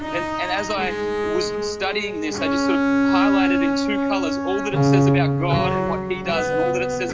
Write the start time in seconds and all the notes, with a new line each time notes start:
0.00 D#4
0.78 G#3
2.37 C#4
4.73 C#3
5.53 F#3
6.31 B3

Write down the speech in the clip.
And, and as I was studying this, I just sort of highlighted in two colors all that it says about God and what he does, and all that it says